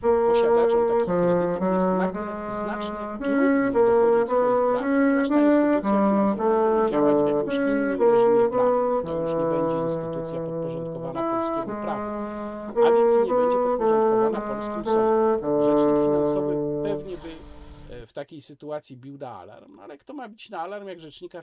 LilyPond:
\new Staff \with { instrumentName = "bassoon" } { \time 4/4 \tempo 4 = 113 ais2 f4 fis4 | gis2 cis'4 ais4 | b4 cis'4 d'4 g4 | a4 d4 cis'4 ais4 |
b4 e2.~ | e4 e'4 gis2 | ais4 b4 a4 gis4 | a4 d2. | }